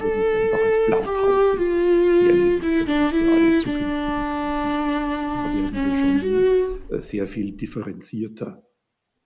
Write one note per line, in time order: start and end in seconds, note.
0.00 1.03 A4
1.05 1.57 G4
1.57 2.60 F4
2.62 2.86 E4
2.86 3.12 D4
3.12 3.63 E4
3.65 5.72 D4
5.73 6.22 C#4
6.22 6.74 F#4